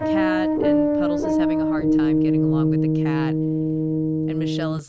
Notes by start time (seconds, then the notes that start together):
0.00 D#4
0.61 D4
1.22 D#4
1.79 D#3